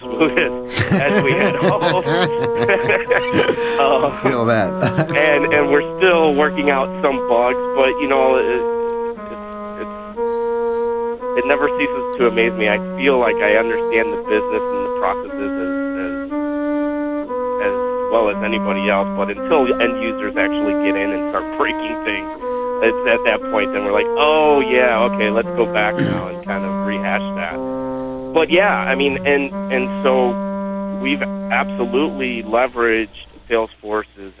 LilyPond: \new Staff \with { instrumentName = "bassoon" } { \time 4/4 \tempo 4 = 59 b,4 b4 ais4 b8 ais8 | gis8 fis8 e4 fis4 b4 | ais4 gis4 ais4 b4 | fis4 ais4 b4 cis'4 |
d'4 b4 g4 c'4 | d'4 dis'4 b4 c'8 ais8 | a8 g8 f4 g4 c4 | fis4 g2. | }